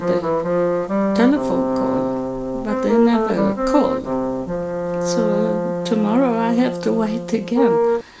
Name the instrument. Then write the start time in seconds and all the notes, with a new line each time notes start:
bassoon
0.00 F3
0.21 E3
0.43 F3
0.88 G3
1.33 C3
2.66 C4
2.87 A#3
3.11 A3
3.35 G3
3.55 C4
4.03 C3
4.46 F3
7.54 A#3